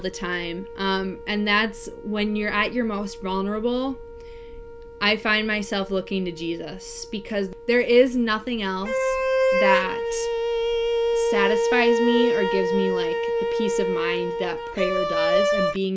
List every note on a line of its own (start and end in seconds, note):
0.00 8.85 A#4
8.85 9.83 C5
9.83 14.75 A#4
14.77 15.75 D5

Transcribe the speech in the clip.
the time. Um, and that's when you're at your most vulnerable I find myself looking to Jesus because there is nothing else that satisfies me or gives me like the peace of mind that prayer does and being